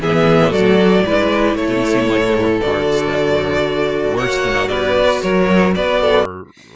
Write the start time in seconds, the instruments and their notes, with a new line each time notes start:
0.00 cello E3, viola B3, violin G#4 E5
0.51 cello F#3, viola F#4, violin A4 D5
1.05 cello G#3, viola E4, violin B4
1.55 cello A3, violin A4 C#5
2.07 cello A2
2.61 cello D3, viola F#4, violin D5
4.16 cello A#3, violin C#5 F#5
4.68 cello B3, violin B4 D5
5.21 cello F#3, violin A#4 C#5
5.75 cello B3, violin B4 D5
6.01 violin A4